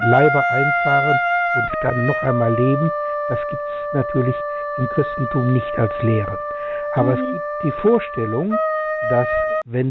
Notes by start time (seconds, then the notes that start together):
0.00 F5
1.69 D#5
2.26 D5
8.50 D#5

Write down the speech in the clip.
Leiber einfahren und dann noch einmal leben, das gibt es natürlich im Christentum nicht als Lehre. Aber mhm. es gibt die Vorstellung, dass wenn